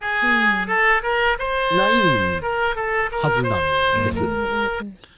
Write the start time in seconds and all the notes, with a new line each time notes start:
0.01 G#4
0.67 A4
1.03 A#4
1.38 C5
2.42 A#4
2.75 A4
3.11 A#4
3.43 C5
4.15 A#4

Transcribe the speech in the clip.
うん。ないんはずなんです。うんうんうん。